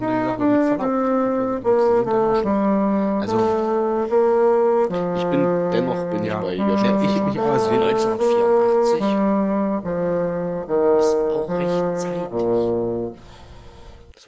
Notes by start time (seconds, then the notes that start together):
0.00 D#4
0.38 D4
0.78 C4
1.63 A#3
2.04 A3
2.43 G3
3.25 A3
4.09 A#3
4.88 F3
6.57 G3
7.35 A3
8.17 A#3
8.99 G3
9.84 F3
10.67 D#3
11.47 F3
12.30 A#2